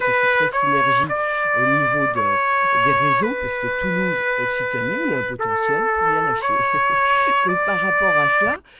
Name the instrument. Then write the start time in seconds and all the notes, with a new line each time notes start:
trumpet
0.00 B4
0.52 C#5
1.09 D5
2.15 C#5
3.22 B4
5.39 A4
6.41 C#5
7.48 D5